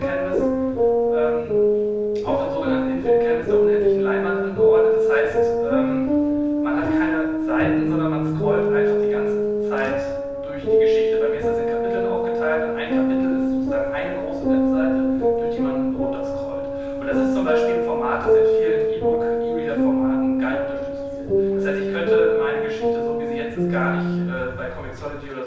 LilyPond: \new Staff \with { instrumentName = "tuba" } { \time 4/4 \tempo 4 = 79 cis'8 c'8 ais4 gis4 cis'8 c'8 | ais8 gis8 g4 a4 ais8 c'8 | d'4 dis'4 dis4 gis4~ | gis4 cis'4 a4 ais4~ |
ais4 c'4 cis'4 c'4 | ais8 c'8 cis'4. c'8 ais4 | a4 ais4 c'4 cis'4 | g4 a4 ais4 f4 | }